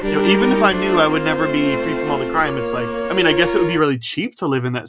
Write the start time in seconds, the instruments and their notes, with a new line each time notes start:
0.00 cello G3, viola D4, violin G4 A#4
0.35 viola D#4
0.70 cello A3, viola D4, violin F4 C5
1.04 cello A#3, viola C4
1.37 cello A3
2.43 cello A#3, viola A#3, violin C#5
3.10 viola F4, violin A#4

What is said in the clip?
you know, even if I knew I would never be free from all the crime. It's like, I mean, I guess it would be really cheap to live in that